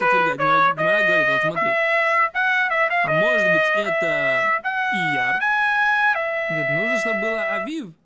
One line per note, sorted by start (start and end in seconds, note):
0.00 0.38 B4
0.38 0.76 C#5
0.77 1.53 D#5
1.55 2.31 E5
2.34 2.70 F#5
2.70 2.89 E5
2.90 3.07 F5
3.07 3.84 D#5
3.85 4.62 E5
4.63 5.40 F#5
5.40 6.14 G#5
6.14 7.68 E5